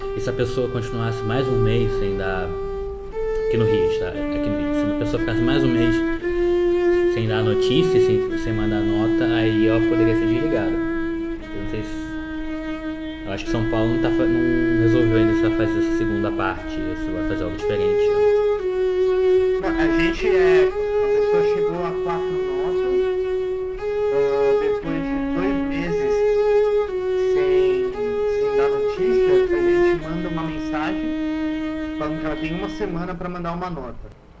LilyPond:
\new Staff \with { instrumentName = "viola" } { \time 4/4 \tempo 4 = 58 g'2. a'4 | d'4 e'4 f'4 fis'4 | e'2. dis'4~ | dis'4 e'2. |
dis'4 gis'4 fis'4 e'8 fis'8 | gis'4 fis'2 gis'4 | cis'4 gis'4 fis'4 gis'4 | fis'8 f'8 dis'2. | }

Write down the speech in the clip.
E se a pessoa continuasse mais um mês sem dar. Aqui no Rio, está, aqui no Rio. Se uma pessoa ficasse mais um mês sem dar notícia, sem, sem mandar nota, aí ela poderia ser desligada. Eu não sei se. Eu acho que São Paulo não, tá, não resolveu ainda vai fazer essa segunda parte, se vai fazer algo diferente. Não, a gente é. A pessoa chegou a quatro notas. ah, depois de dois meses sem, sem dar notícia, a gente manda uma mensagem falando que ela tem uma semana para mandar uma nota.